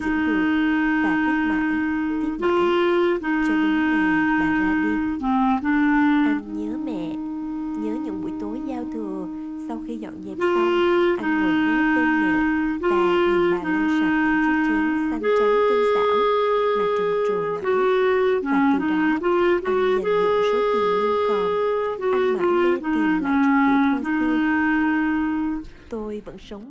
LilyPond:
\new Staff \with { instrumentName = "clarinet" } { \time 4/4 \tempo 4 = 75 dis'2. f'4 | dis'2~ dis'8 c'8 d'4 | dis'1~ | dis'4 f'4 dis'2 |
f'4 dis'2 gis'4~ | gis'2 fis'4 cis'8 dis'8 | f'8 fis'8 gis'2~ gis'8 fis'8 | f'8 dis'8 cis'4 dis'2 | }